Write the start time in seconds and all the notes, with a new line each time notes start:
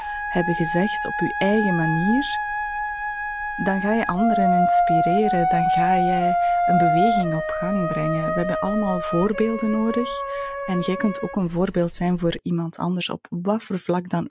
0.00 G#5
4.15 F5
5.19 F#5
6.19 F5
7.22 D#5
9.32 C#5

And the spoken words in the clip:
hebben gezegd, op uw eigen manier, dan ga je anderen inspireren, dan ga jij een beweging op gang brengen. We hebben allemaal voorbeelden nodig en jij kunt ook een voorbeeld zijn voor iemand anders op wat voor vlak dan